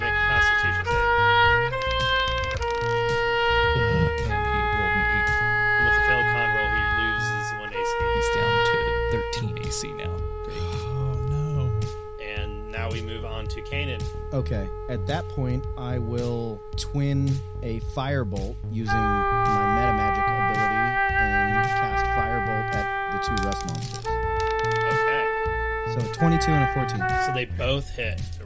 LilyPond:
\new Staff \with { instrumentName = "oboe" } { \time 4/4 \tempo 4 = 70 gis'4 ais'4 c''4 ais'4~ | ais'4 gis'2.~ | gis'4 ais'2 gis'4~ | gis'1~ |
gis'1~ | gis'2 g'2~ | g'1 | a'2~ a'8 g'4 fis'8 | }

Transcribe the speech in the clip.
make a Constitution saving throw. Ugh, and he rolled an 8. And with a failed con roll, he loses one AC. He's down to 13 AC now. Great. Oh no. And now we move on to Kanan. Okay. At that point, I will twin a firebolt using my meta magic ability and cast firebolt at the two rust monsters. Okay. So a 22 and a 14. So they both hit. So